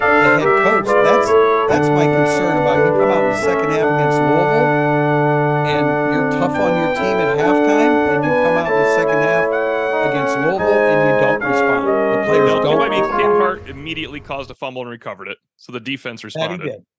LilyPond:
<<
  \new Staff \with { instrumentName = "trumpet" } { \time 4/4 \tempo 4 = 142 f''4 e''4 d''4 cis''4 | fis''2. e''4~ | e''4 fis''2.~ | fis''2.~ fis''8 g''8~ |
g''4. fis''2 gis''8~ | gis''8 a''4 gis''4 fis''4.~ | fis''4 gis''2 f''4 | dis''2 cis''2 | }
  \new Staff \with { instrumentName = "horn" } { \time 4/4 d''8 c''8 ais'8 a'8 b'4 a'4~ | a'2 b'2 | a'1~ | a'2.~ a'8 b'8~ |
b'8 a'2. b'8~ | b'8 cis''2.~ cis''8~ | cis''4 c''2 gis'4 | ais'4 gis'4. g'8 gis'4 | }
  \new Staff \with { instrumentName = "trombone" } { \time 4/4 a'4 g'4 f'8 e'4. | d'1 | cis'4 d'2.~ | d'1~ |
d'8 e'4 d'2~ d'8~ | d'8 e'2. dis'8 | cis'4 dis'2 cis'4~ | cis'4 c'4 cis'8 dis'8 f'4 | }
  \new Staff \with { instrumentName = "tuba" } { \time 4/4 d'4 g4 gis4 a4 | d4 d'8 cis'8 b8 a8 g4 | a4 d2.~ | d4. d'4 c'4 b8~ |
b8 cis'4 d'4. cis'8 b8~ | b8 a2.~ a8~ | a4 gis2 cis'4 | g4 gis4 ais4 gis4 | }
>>